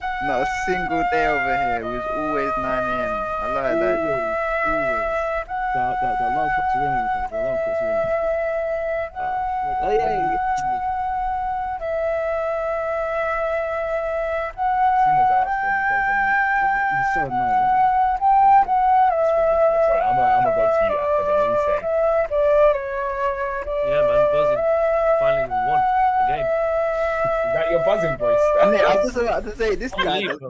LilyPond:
\new Staff \with { instrumentName = "flute" } { \time 4/4 \tempo 4 = 66 fis''4 f''4 dis''2 | e''2 fis''2 | e''2 fis''2~ | fis''4 e''2. |
fis''4 g''2 fis''4 | g''8 fis''8 e''4 fis''8 e''8 d''4 | e''8 d''8 cis''4 d''4 e''4 | fis''4 e''2 d''4 | }